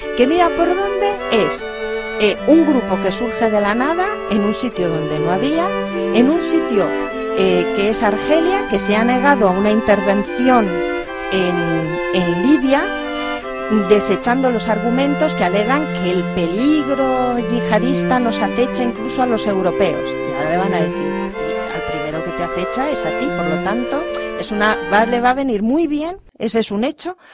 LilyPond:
<<
  \new Staff \with { instrumentName = "violin" } { \time 4/4 \tempo 4 = 76 d''4. e''8 fis''4 e''4~ | e''2 d''2 | e''4. f''8 g''2 | a''4 g''8 f''8 g''4 a''4 |
g''8 f''8 e''4 f''2~ | f''4 e''4 d''2 | c''2. f''4 | e''4 f''4 d''4 g''4 | }
  \new Staff \with { instrumentName = "violin" } { \time 4/4 a'4 b'8 cis''8 d''2~ | d''4 cis''4 a'4 b'8 a'8 | g'4 a'4 g'4 b'4 | c''4 b'4 c''2 |
d''4 c''2.~ | c''2. b'4 | g'2 a'8 ais'8 c''8 d''8 | c''2. ais'4 | }
  \new Staff \with { instrumentName = "viola" } { \time 4/4 fis'4. g'8 a'4 b'4 | a'8 g'16 fis'16 g'4 fis'4 g'8 f'8 | e'8 d'8 c'4 d'4 g'4~ | g'4 f'4 g'4 f'4 |
d'4 g'4 a'2~ | a'4 g'4 a'8 f'8 d'8 g'16 f'16 | e'2 f'4 a'4 | g'4 f'2 d'4 | }
  \new Staff \with { instrumentName = "cello" } { \time 4/4 d'8 cis'8 b4 a4 g4 | a2 d4 g4 | c'8 b8 a4 b4 g4 | c'4 d'4 e'4 f'4 |
b4 c'4 f2~ | f4 c4 f4 g4 | c2 f8 g8 a8 ais8 | c'8 ais8 a8 f8 ais8 a8 ais8 g8 | }
>>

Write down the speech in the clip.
que mira por dónde es eh, un grupo que surge de la nada en un sitio donde no había, en un sitio eh, que es Argelia, que se ha negado a una intervención en, en Libia, desechando los argumentos que alegan que el peligro yihadista nos acecha incluso a los europeos. Y ahora le van a decir, y al primero que te acecha es a ti. Por lo tanto, es una, le va a venir muy bien, ese es un hecho,